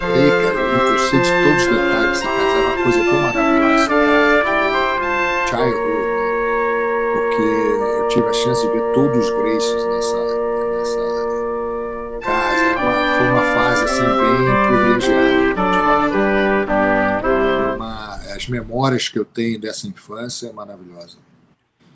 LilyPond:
<<
  \new Staff \with { instrumentName = "oboe" } { \time 4/4 \tempo 4 = 108 f''4 e''4 a''4 f''4 | ais''4 a''4. g''8 f''4 | g''4 a''4 ais''2~ | ais''1~ |
ais''1~ | ais''2 a''4 g''4 | f''4 e''4 d''4 c''4 | d''4 b'4 g'4 c''4 | }
  \new Staff \with { instrumentName = "trumpet" } { \time 4/4 c''1~ | c''4. d''8 e''4 d''4~ | d''8 c''4. cis''2~ | cis''2 d''2~ |
d''1~ | d''2 c''4 d''4~ | d''4. c''4 b'8 g'4 | a'4 g'4 d'4 e'4 | }
  \new Staff \with { instrumentName = "viola" } { \time 4/4 a'4 g'4 f'2 | g'4 f'4 e'4 a'4 | g'4 f'2.~ | f'1~ |
f'1~ | f'2~ f'8 e'8 d'4~ | d'4 g'4. f'8 e'4 | d'2 b4 g4 | }
  \new Staff \with { instrumentName = "bassoon" } { \time 4/4 f4 c'4 f4 cis4 | e'4 f'4 cis'4 d'4 | e'4 f'4 ais2~ | ais1~ |
ais1~ | ais2 f'4 b4~ | b4 c'4 g4 c4 | fis8 d8 g4 g,4 c4 | }
>>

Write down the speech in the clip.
Aí, cara, eu, eu, sei de todos os detalhes dessa casa. Era uma coisa tão maravilhosa essa casa. Foi no childhood, né? Porque eu tive a chance de ver todos os Graces nessa, nessa casa. Era uma, foi uma fase assim bem privilegiada, vou te falar. Foi uma, as memórias que eu tenho dessa infância é maravilhosa.